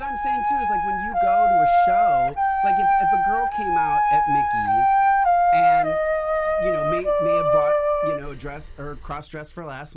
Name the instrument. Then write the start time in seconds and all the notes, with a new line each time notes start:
flute
0.00 G#5
1.13 F5
2.35 G5
3.49 G#5
4.66 G5
5.24 F5
5.83 D#5
7.03 D5